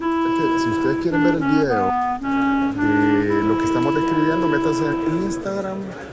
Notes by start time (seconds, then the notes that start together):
0.00 E4
1.09 D4
1.37 C#4
1.66 B3
2.19 C#4
2.74 D4
3.26 E4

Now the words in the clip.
Es que si ustedes quieren ver el video de lo que estamos describiendo, métanse en Instagram,